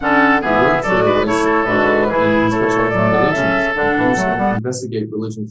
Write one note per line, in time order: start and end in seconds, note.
0.00 0.42 D3
0.00 0.40 C#4
0.00 0.41 A4
0.00 0.42 F#5
0.40 0.84 E3
0.40 0.82 B3
0.40 0.82 G#4
0.40 0.83 E5
0.82 1.05 F#3
0.82 1.25 F#4
0.82 1.03 A4
0.82 1.25 D5
1.05 1.25 G#3
1.05 1.26 B4
1.25 1.65 A3
1.25 1.67 E4
1.25 1.65 C#5
1.25 1.44 C#5
1.44 2.07 A4
1.65 2.07 D3
1.65 2.08 F#4
1.65 2.48 B4
2.08 2.50 E3
2.08 2.92 E4
2.08 2.50 G#4
2.50 2.92 A3
2.50 4.59 A4
2.50 2.89 C#5
2.89 3.33 F#3
2.89 3.11 A3
2.89 3.31 D5
3.11 3.32 B3
3.31 3.75 C#3
3.31 3.74 C#4
3.31 3.72 E5
3.74 3.96 D3
3.74 4.16 D4
3.74 4.59 F#5
3.96 4.16 E3
4.16 4.36 F#3
4.16 4.37 A3
4.37 4.58 G3
4.37 4.58 B3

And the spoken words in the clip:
work. There was, uh, and he specialized in religions, and he used to investigate religions.